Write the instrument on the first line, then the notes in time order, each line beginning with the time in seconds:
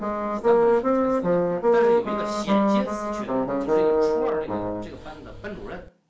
bassoon
0.00 G#3
0.42 A#3
0.82 C4
1.22 F3
1.61 A#3
2.05 G#3
2.46 G3
2.84 G#3
3.26 C3
3.46 C#3
3.65 D#3
4.48 G#2